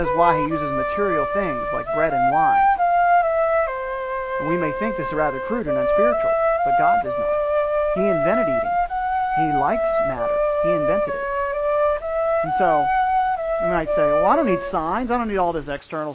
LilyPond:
\new Staff \with { instrumentName = "flute" } { \time 4/4 \tempo 4 = 130 b'4 d''2. | e''8 f''8 g''4 f''4 e''4 | c''1~ | c''16 d''4 e''4 f''4 d''8.~ |
d''4~ d''16 e''4. f''8 fis''8.~ | fis''4 e''4 d''2 | cis''4 d''4 e''4 fis''4~ | fis''4 e''4 d''4 cis''4 | }